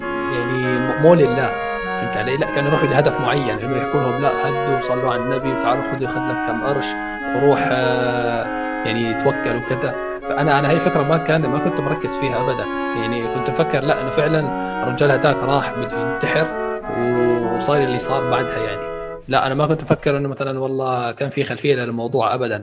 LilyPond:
<<
  \new Staff \with { instrumentName = "flute" } { \time 4/4 \tempo 4 = 100 cis''4 dis''4 f''4 fis''8. ais''16 | gis''4 fis''4 f''4 fis''8 f''8 | dis''4 e''4 fis''2 | f''4 fis''2 f''8 dis''8 |
cis''8 dis''8 f''2 fis''8 gis''8 | a''4 gis''4 fis''4 e''4 | fis''4 e''2 dis''4 | e''4 fis''4 e''2 | }
  \new Staff \with { instrumentName = "oboe" } { \time 4/4 gis'2 cis''2 | c''4 ais'8 c''8 cis''2~ | cis''8 b'8 ais'8 gis'8 fis'4 gis'4~ | gis'4 ais'4 gis'2~ |
gis'4 cis''2 a'8 b'8 | cis''2. b'4 | ais'4 gis'8 ais'8 b'8 fis'4. | gis'4 a'8 b'2~ b'8 | }
  \new Staff \with { instrumentName = "clarinet" } { \time 4/4 f'4 dis'4 ais'2 | dis'8 f'8 fis'4 gis'4 fis'4~ | fis'4 e'4 dis'2 | cis'2 dis'4 cis'8 dis'8 |
f'8 fis'8 gis'2 fis'4~ | fis'4 f'4 fis'4 gis'4 | cis'8 dis'8 e'8 fis'8 b16 gis'16 cis'8 dis'8 fis'8 | b8 e'4 dis'8 gis'2 | }
  \new Staff \with { instrumentName = "bassoon" } { \time 4/4 cis'4 c'4 ais8 gis8 fis4 | gis4 dis'4 cis'8 b8 ais4 | b4 cis'4 dis'4 gis4 | cis'8 c'8 ais4 c'4 cis'4 |
cis4 cis'2 d'4 | cis'8 b8 cis'4 a4 gis4 | fis4 cis'4 gis8 ais8 b8 a8 | gis8 e8 fis8 b,8 e2 | }
>>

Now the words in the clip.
يعني مو لله. فهمت علي؟ لا كانوا يروحوا لهدف معين إنه يحكوا لهم لا هدوا صلوا على النبي تعالوا خذ خذ لك كم قرش وروح آه، يعني توكل وكذا. فأنا أنا هي فكره ما كان ما كنت مركز فيها ابدا. يعني كنت مفكر لا إنه فعلا الرجال هذاك راح بده ينتحر وصار اللي صار بعدها يعني. لا أنا ما كنت أفكر إنه مثلا والله كان في خلفية للموضوع ابدا.